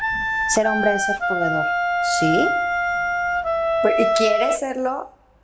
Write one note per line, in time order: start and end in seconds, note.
0.00 0.57 A5
0.62 1.18 G5
1.19 3.43 F5
3.43 4.56 E5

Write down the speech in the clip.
Ser hombre es ser proveedor, sí. ¿Y quieres serlo?